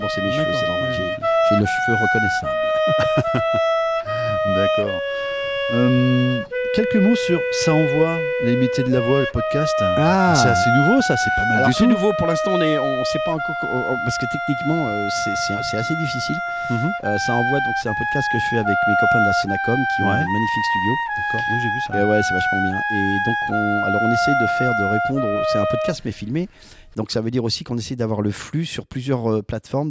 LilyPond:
\new Staff \with { instrumentName = "clarinet" } { \time 4/4 \tempo 4 = 74 dis''4. e''8 fis''4 dis''4 | e''4 dis''4 cis''2 | b'2. cis''8 dis''8~ | dis''8 f''4 fis''4 dis''4.~ |
dis''8 f''2.~ f''8~ | f''4 g''4 gis''4 f''4 | g''4 ais''4 gis''4 fis''4 | gis''4 f''2 dis''4 | }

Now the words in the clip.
Bon, c'est mes cheveux, c'est normal. J'ai le cheveu reconnaissable. D'accord. Euh, quelques mots sur Ça envoie, les métiers de la voix, le podcast. Ah. C'est assez nouveau, ça, c'est pas mal Alors c'est nouveau pour l'instant, on on sait pas encore parce que techniquement euh, c'est assez difficile. Mhm. Euh, ça envoie donc c'est un podcast que je fais avec mes copains de la Sonacom qui ont un magnifique studio. D'accord, oui, j'ai vu ça. Et ouais, c'est vachement bien. Et donc on, alors on essaie de faire de répondre. C'est un podcast mais filmé, donc ça veut dire aussi qu'on essaie d'avoir le flux sur plusieurs euh, plateformes.